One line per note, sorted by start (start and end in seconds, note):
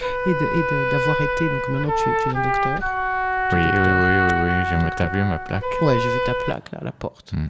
0.00 1.87 B4
1.87 2.33 A4
2.33 2.80 G4
2.80 5.61 F#4
5.61 6.54 B4